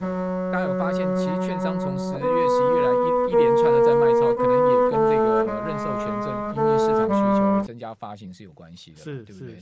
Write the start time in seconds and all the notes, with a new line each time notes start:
0.00 F#3
2.20 B3
3.30 A#3
4.36 B3
4.90 A3
5.45 G#3
6.55 A3
7.07 G3